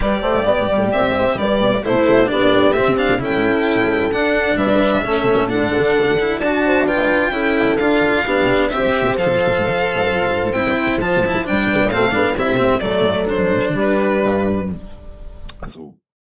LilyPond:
<<
  \new Staff \with { instrumentName = "violin" } { \time 4/4 \tempo 4 = 131 d''2 e''4 d''4 | c''4 d''4 e''8 f''8 g''4~ | g''4 fis''4 e''2 | fis''2 a''4 g''4~ |
g''4 f''2 e''4 | f''2. g''4 | a''4 g''4 f''4 e''4 | d''4 c''4 b'2 | }
  \new Staff \with { instrumentName = "horn" } { \time 4/4 b'8 c''8 d''4. c''8 b'4 | a'4 g'2 a'4~ | a'2 b'4 a'4~ | a'2 d''8 c''8 b'4 |
a'2 g'4 c''4~ | c''1~ | c''4. b'8 a'4 g'4 | a'2 g'2 | }
  \new Staff \with { instrumentName = "cello" } { \time 4/4 g'1 | e'4 d'4 c'8 d'8 e'4~ | e'4 d'2 cis'4 | d'4. e'8 fis'4 f'4 |
e'4 f'4 d'4 g'4 | a'2. e'4 | f'8 e'8 d'4 c'8 d'8 e'8 c'8 | a4 d'2. | }
  \new Staff \with { instrumentName = "bassoon" } { \time 4/4 g8 a8 b8 g8 c'4 g4 | a4 b4 c'4 cis'4~ | cis'4 d'4 g4 a4 | d2 d'2 |
cis'4 d'4 b4 c'4 | f2 f'4 c'4 | f4 g4 a8 b8 c'4 | fis2 g2 | }
>>